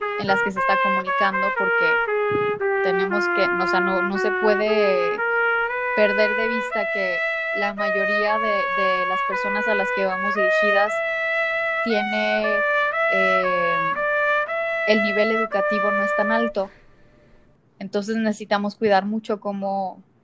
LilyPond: \new Staff \with { instrumentName = "trumpet" } { \time 4/4 \tempo 4 = 116 gis'8 ais'8 c''4 cis''8 c''8 ais'4 | gis'4 g'4 f'2 | fis'4 gis'4 ais'4 b'4~ | b'4 e''2 dis''4 |
cis''2 b'4. cis''8 | dis''4 e''2 fis''4 | d''4 e''4 cis''4 d''4 | e''2 d''2 | }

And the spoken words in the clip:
en las que se está comunicando porque tenemos que, o sea, no, no se puede perder de vista que la mayoría de, de las personas a las que vamos dirigidas tiene eh, el nivel educativo no es tan alto. Entonces necesitamos cuidar mucho cómo,